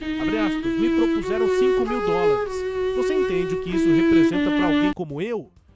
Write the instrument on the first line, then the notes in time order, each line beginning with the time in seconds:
viola
0.01 D#4
0.62 E4
1.22 F#4
1.86 G#4
2.46 F#4
3.72 E4
4.32 D4